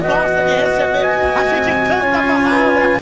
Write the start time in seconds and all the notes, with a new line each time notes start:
0.00 B3 F#4 D#5 F#5
1.02 G#5
1.50 C4
2.00 C#4 F4 C#5
2.50 B4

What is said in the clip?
gosta de receber. A gente canta a palavra,